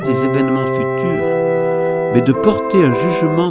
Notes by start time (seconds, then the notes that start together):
0.00 C3 C4 G4 E5
1.15 E3 B3
2.29 A3 C4 E4 C5
2.88 G3 B3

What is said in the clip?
des événements futurs, mais de porter un jugement